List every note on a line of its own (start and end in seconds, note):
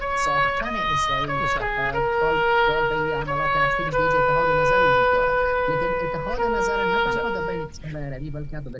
0.00 0.64 C#5
0.64 1.27 D#5
1.27 1.60 C#5
1.60 1.93 G#4
1.93 3.25 A#4
3.26 3.92 C#5
3.92 6.37 B4
6.37 7.69 A#4